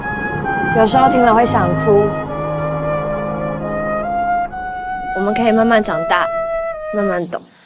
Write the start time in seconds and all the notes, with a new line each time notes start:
0.00 G#5
0.43 G5
0.90 F5
1.37 D#5
2.27 D5
3.59 D#5
4.02 F5
4.49 F#5
5.83 E5
6.72 D#5